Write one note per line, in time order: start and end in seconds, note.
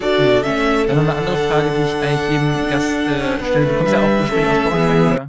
0.00 0.45 D4
0.00 0.43 F#4
0.00 3.41 A4
0.00 0.42 D5
0.42 0.90 A3
0.42 0.87 C#4
0.42 0.87 E5
0.87 2.55 D3
0.87 4.29 D4
0.87 3.84 F#5
2.55 3.19 D4
3.19 3.40 C#4
3.40 3.62 B3
3.40 4.29 B4
3.63 3.84 A3
3.84 4.28 G3
3.84 5.16 E5
4.29 4.72 A3
4.29 4.73 C#4
4.29 4.72 A4
4.72 5.16 E3
4.72 5.18 B3
4.72 5.16 G#4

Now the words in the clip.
Mhm. Dann noch eine andere Frage, die ich eigentlich jedem Gast äh, stelle. Du kommst ja auch ursprünglich aus Braunschweig, oder?